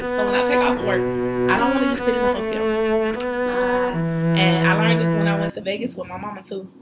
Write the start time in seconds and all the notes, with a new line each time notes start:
0.00 B3
0.76 B2
1.57 C#4
1.97 B3
2.36 A3
3.14 B3
3.93 E3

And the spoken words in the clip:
So when I take off work, I don't want to just sit in the hotel room. Uh, and I learned this when I went to Vegas with my mama too.